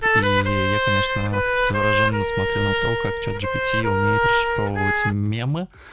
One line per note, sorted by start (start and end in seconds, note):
0.01 0.22 A4
0.22 0.43 B4
0.44 1.30 C5
1.31 1.73 B4
1.73 2.12 C5
2.12 3.40 A#4
3.42 3.83 C5
3.83 4.69 A#4
4.75 5.13 G#4